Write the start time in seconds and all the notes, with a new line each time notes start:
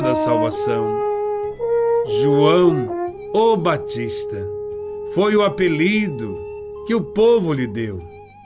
0.00 D#4
0.51 G#4
1.59 A#4
2.06 G#4
2.63 F#4
2.88 F4
3.12 G#4